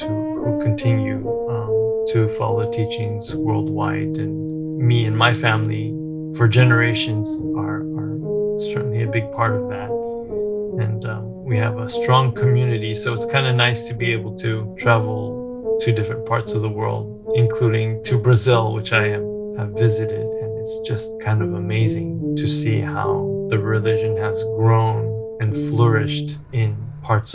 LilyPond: \new Staff \with { instrumentName = "tuba" } { \time 4/4 \tempo 4 = 73 dis'8 d'8 c'8 ais8 a4 ais4 | dis1 | dis'4 dis4 gis4 cis'8 b8 | ais8 gis8 fis4 b8 ais8 gis4 |
ais4 fis4 b4 a4 | gis4 a4 gis8 fis8 gis4 | a2 f8 e8 d4 | g4 a2 d4 | }